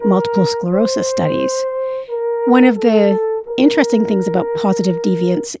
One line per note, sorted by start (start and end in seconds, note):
0.00 0.69 A#4
0.71 2.08 C5
2.08 2.75 A#4
2.75 3.44 A4
3.46 5.52 A#4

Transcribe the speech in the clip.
multiple sclerosis studies. One of the interesting things about positive deviants